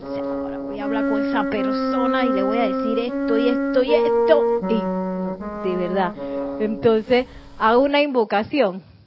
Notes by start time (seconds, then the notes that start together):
0.00 C#3
0.77 C#4
1.53 C4
3.06 C#4
3.86 A#3
4.60 F#3
5.39 G#3
6.14 C#3